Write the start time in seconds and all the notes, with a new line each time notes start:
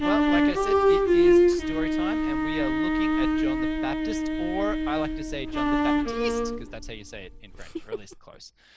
0.00 D4
0.54 G4
1.06 F4
1.58 D#4
5.53 D4
6.05 A#3